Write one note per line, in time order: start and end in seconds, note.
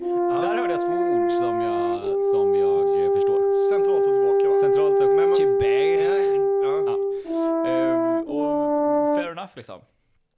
0.00 2.00 F4
2.02 7.25 G4
7.25 8.25 E4
8.26 9.26 D4